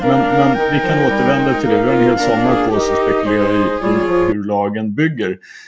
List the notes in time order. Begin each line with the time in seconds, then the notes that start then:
0.00 A#3 D4 A#4 F5
0.53 D#3 G5
0.59 D#4
0.82 F3
1.08 G3
1.37 G#3
1.62 A#3 F5
1.87 F4
2.16 A#2 D4 A#4
2.45 G#4
2.70 D#3 D#4 G4 D#5
3.24 G#3 G#4 C5
3.80 G3 F4 C#5
4.06 F3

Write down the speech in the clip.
Men, men vi kan återvända till det. Vi har en hel sommar på oss att spekulera i, i hur lagen bygger.